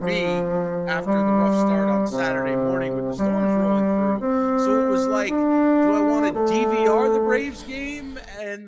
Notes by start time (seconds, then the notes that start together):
0.00 F3
1.05 G3
2.10 C3
3.17 G3
4.19 C4
5.28 D4
6.33 A3